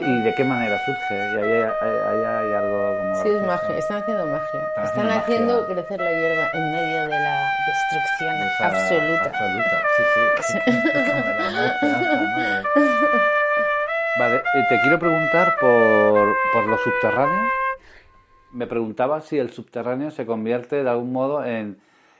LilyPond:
\new Staff \with { instrumentName = "trumpet" } { \time 4/4 \tempo 4 = 108 fis''2~ fis''8 e''8 dis''4~ | dis''1~ | dis''2~ dis''8. e''4 fis''16~ | fis''8. g''2 fis''4 e''16~ |
e''8. fis''8 e''8 d''4 e''4~ e''16~ | e''8. fis''2 d''4~ d''16~ | d''4 e''4 f''4 e''4 | d''4 c''4 b'4 c''4 | }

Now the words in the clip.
y de qué manera surge y ahí hay, algo como Sí, es magia. Están haciendo magia. Están, haciendo haciendo magia. crecer la hierba en medio de la destrucción De esa- absoluta. Absoluta, sí, sí. que- como de la nueva esperanza, ¿no? De- Vale, eh, te quiero preguntar por, por lo subterráneo. Me preguntaba si el subterráneo se convierte de algún modo en